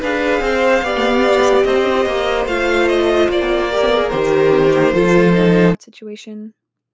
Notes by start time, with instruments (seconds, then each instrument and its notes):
0.00 cello D4, viola G#4, violin B4 F5
0.40 cello C4, violin C5
0.81 cello B3, viola G4, violin D5
1.63 cello C4, violin C5 D#5
2.05 cello A#3
2.45 cello A3, viola F4, violin F5
2.87 violin D#5
3.28 cello A#3, violin D5
3.70 viola G4, violin A#4
3.92 viola G#4
4.09 cello D#3, viola G4, violin C5
4.93 cello F3, viola F4, violin A4
5.32 viola D#4